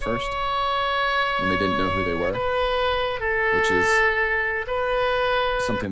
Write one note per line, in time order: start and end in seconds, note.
0.00 2.33 C#5
2.33 3.19 B4
3.19 4.65 A4
4.67 5.83 B4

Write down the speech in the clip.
first when they didn't know who they were, which is something